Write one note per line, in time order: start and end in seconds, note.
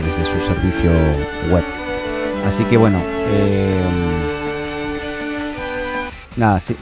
0.00 0.56 B3
0.00 0.58 D4
0.00 0.59 G4
0.00 1.17 G5
0.56 1.14 C#4
0.56 1.17 E4
0.62 1.77 A4
1.17 2.92 D4
1.17 1.44 D4
1.17 2.33 F#5
1.44 1.73 C#4
1.77 2.02 B3
1.77 2.93 B4
2.02 2.31 A3
2.32 2.90 G3
2.32 3.51 E5
2.91 3.49 A3
2.91 3.49 C#4
2.91 5.54 A4
3.49 4.95 D3
3.49 6.10 D4
3.49 5.55 F#5
4.97 5.54 D4
5.54 6.10 B3
5.54 6.10 B4
5.54 6.10 G5